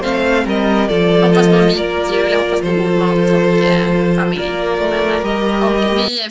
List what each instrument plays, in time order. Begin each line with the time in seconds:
0.00 cello A3, viola C4, violin C5 F5
0.45 cello G3, violin A#4 D#5
0.88 cello F3, viola F4, violin A4 D5
1.32 violin D#5
1.74 cello A#3, violin A#4 D5
2.62 cello F3, violin A4 C5
4.36 cello A#3, violin A#4 D5
4.78 cello A3
5.22 cello G3, viola G4, violin D#5